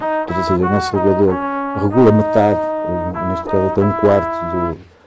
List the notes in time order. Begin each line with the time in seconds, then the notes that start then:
0.00 D#4
0.28 E4
0.62 F#4
0.93 D#4
1.30 C#4
1.90 D#4
3.14 E4
3.47 D#4
3.80 E4